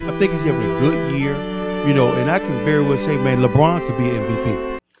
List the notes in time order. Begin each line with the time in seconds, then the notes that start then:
0.00 E3 E4 G4 B4
1.18 F#3 D4 A4 D5
2.40 G3 B4
3.00 G4
3.59 A3 C4 C5
4.19 F#4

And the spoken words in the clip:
I think he's having a good year. You know, and I can very well say, man, LeBron could be MVP.